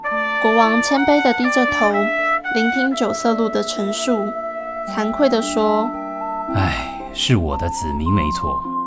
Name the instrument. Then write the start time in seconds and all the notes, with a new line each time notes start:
trumpet
0.03 D5
0.96 F#5
1.44 D5
1.93 E5
2.43 F#5
2.90 E5